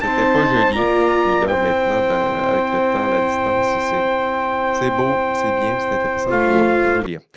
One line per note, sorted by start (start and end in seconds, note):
0.00 0.75 C4
0.00 0.74 D#4
0.00 0.74 C5
0.00 0.72 A5
0.72 1.49 A#3
0.72 1.47 F4
0.72 1.48 D5
0.72 1.46 A#5
1.47 6.31 C4
1.47 6.28 E4
1.47 7.05 C5
1.47 6.29 G5
6.28 7.05 A3
6.28 7.02 F4
6.28 7.04 F5